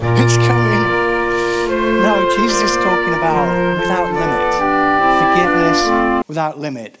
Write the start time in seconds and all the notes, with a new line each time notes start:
0.00 A#2 F4 A#4 D5
0.84 A#3
1.65 A3 C5
2.47 A#3 D5
2.91 A#4
3.32 F3 C5
3.77 A4
4.14 B3 D5
4.59 D4 G4
4.98 C4 E4
5.41 B3 D4 F4
5.83 A3 C4